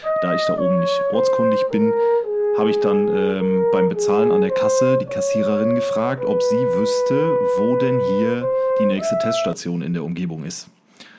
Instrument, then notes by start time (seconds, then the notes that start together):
horn
0.03 D#5
0.57 C#5
1.13 C5
1.71 A#4
2.23 G#4
3.37 A#4
3.93 G#4
4.48 C5
5.06 C#5
6.17 B4
8.40 C5
8.98 E5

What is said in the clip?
Da ich da oben nicht ortskundig bin, habe ich dann ähm, beim Bezahlen an der Kasse die Kassiererin gefragt, ob sie wüsste, wo denn hier die nächste Teststation in der Umgebung ist.